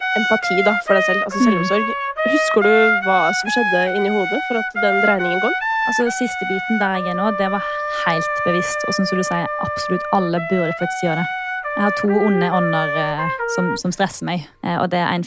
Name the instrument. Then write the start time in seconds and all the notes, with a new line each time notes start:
trumpet
0.00 F#5
0.41 F5
0.86 D#5
1.30 C#5
2.16 D#5
2.60 F5
3.01 F#5
3.45 G#5
3.86 F#5
4.74 F5
5.18 F#5
5.61 A5
6.05 F#5
6.93 D5
10.35 E5
10.78 F#5
11.63 D5
12.08 G4
12.51 D5
13.17 C5
13.38 A#4